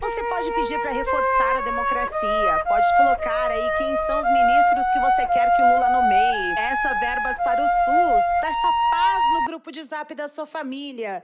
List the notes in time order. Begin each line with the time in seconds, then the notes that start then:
0.01 A#4
1.06 C5
1.57 C#5
2.11 D#5
2.65 F5
3.17 D#5
4.23 F5
4.74 F#5
5.27 F5
5.79 F#5
6.31 G#5
7.37 F5
8.42 A#5